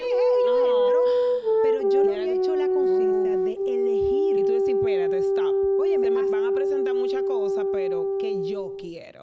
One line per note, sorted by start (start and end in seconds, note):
0.00 1.43 B4
1.43 1.79 A4
1.79 2.13 G4
2.13 3.55 F#4
3.55 8.91 G4